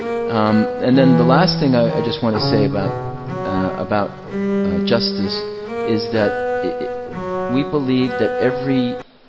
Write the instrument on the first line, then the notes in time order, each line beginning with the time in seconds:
double bass
0.00 A#3
0.46 B3
0.93 E3
1.87 D#3
2.38 C#3
2.83 B2
3.29 F#3
4.29 G3
5.23 G#3
5.67 A#3
6.17 B3
7.13 F#3
8.05 B3